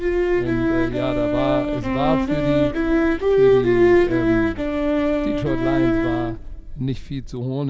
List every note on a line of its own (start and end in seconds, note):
0.00 0.45 F4
0.45 0.91 E4
0.92 1.82 D4
1.82 2.27 C4
2.27 2.73 D4
2.73 3.19 E4
3.20 3.63 G4
3.63 4.09 F4
4.09 4.54 E4
4.57 5.45 D4
5.45 6.36 E4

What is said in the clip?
Und äh, ja, da war, es war für die, für die ähm, Detroit Lions war nicht viel zu holen.